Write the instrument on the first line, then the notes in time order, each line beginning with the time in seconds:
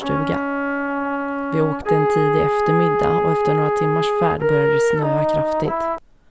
trombone
0.00 C#4
1.85 G#4
4.40 A#4
5.02 D#4
5.66 E4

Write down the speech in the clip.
stuga. Vi åkte en tidig eftermiddag och efter några timmars färd började det snöa kraftigt.